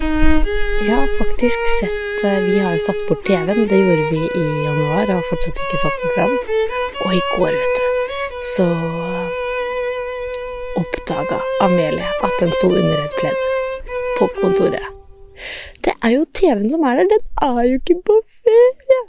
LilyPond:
\new Staff \with { instrumentName = "violin" } { \time 4/4 \tempo 4 = 130 dis'4 gis'2 ais'4 | gis'2. fis'8 gis'8 | ais'4 b'2. | cis''4 b'4 a'8 b'8 cis''4 |
b'4. cis''8 b'2~ | b'1 | c''2 d''8 b'8 c''8 d''8~ | d''8 c''4. b'4 g'4 | }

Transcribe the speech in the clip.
Jeg har faktisk sett Vi har jo satt bort TV-en, det gjorde vi i januar, og har fortsatt ikke satt den fram. Og i går, vet du, så oppdaga Amelie at den sto under et pledd på kontoret. Det er jo TV-en som er der, den er jo ikke på ferie!